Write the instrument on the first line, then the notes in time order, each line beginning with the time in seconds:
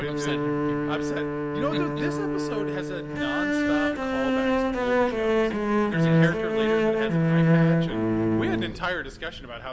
cello
0.00 D3
3.16 D4
3.96 C4
4.74 B3
5.11 A3
5.53 G#3
5.93 E3
6.32 A3
7.09 E3
7.90 A2